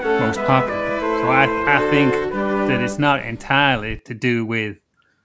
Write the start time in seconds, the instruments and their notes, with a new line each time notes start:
0.00 bassoon A3, cello C#4, violin A4, trumpet F#5
0.34 bassoon G#3, cello B3, violin B4, trumpet E5
0.68 cello E4, trumpet D5
0.99 bassoon A3, trumpet C5
1.64 bassoon D3, cello F#4, violin A4
2.30 bassoon G3, cello D4, violin G4, trumpet B4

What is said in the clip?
most popular. So I I think that it's not entirely to do with